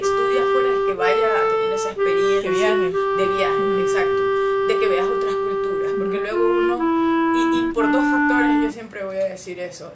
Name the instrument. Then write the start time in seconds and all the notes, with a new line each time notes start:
clarinet
0.00 G4
0.97 A4
1.96 G4
2.43 F#4
2.90 G4
6.30 F4
6.76 E4
7.75 D4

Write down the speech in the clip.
estudie afuera, es que vaya a tener esa experiencia viaje. de viaje, exacto. De que veas otras culturas, porque luego uno. Y, y por dos factores yo siempre voy a decir eso.